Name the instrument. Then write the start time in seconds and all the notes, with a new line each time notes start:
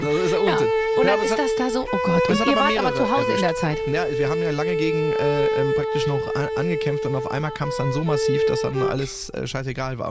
violin
0.00 A4
1.86 B4
2.31 C#5
2.77 B4
3.70 A4
7.59 B4
8.05 A4
8.72 G4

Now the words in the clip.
Das ist er unten. Ja. Und Ja, dann ist das da so, oh Gott. Und ihr wart aber zu Hause in erwischt. der Zeit. Ja, wir haben ja lange gegen äh, ähm, praktisch noch an, angekämpft und auf einmal kam es dann so massiv, dass dann alles äh, scheißegal war.